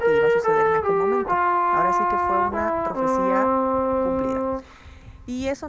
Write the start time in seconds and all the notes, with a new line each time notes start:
0.00 A#4
0.43 A4
0.83 G4
1.28 F4
2.52 E4
2.94 C4